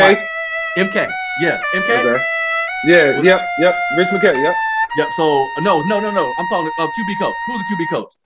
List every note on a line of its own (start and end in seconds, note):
0.02 1.08 E5
1.08 1.62 F#5
1.62 2.14 D5
2.14 2.68 E5
2.68 3.22 F#5
3.24 4.32 F5
4.32 4.86 A5
4.89 7.97 A#5